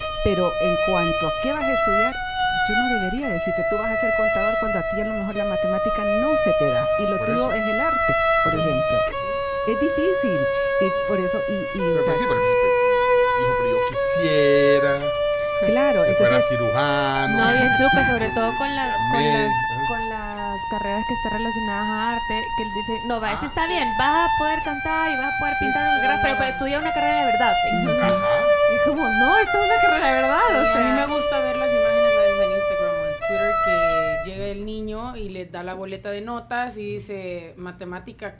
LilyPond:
\new Staff \with { instrumentName = "violin" } { \time 4/4 \tempo 4 = 56 dis''4. e''8 fis''4 e''4~ | e''4 dis''2 e''4 | dis''8 cis''2~ cis''8 b'4~ | b'4 cis''4 d''2 |
g''4 a''2 ais''4~ | ais''2 a''4 g''4~ | g''4 f''4 d''4 g''8 f''8 | e''4 d''2 e''4 | }